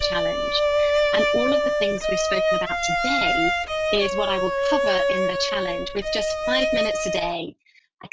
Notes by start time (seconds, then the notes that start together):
0.00 D5
2.00 D#5
2.66 F5
3.67 D#5
3.99 C#5
6.01 D#5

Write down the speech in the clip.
challenge. And all of the things we've spoken about today is what I will cover in the challenge with just five minutes a day,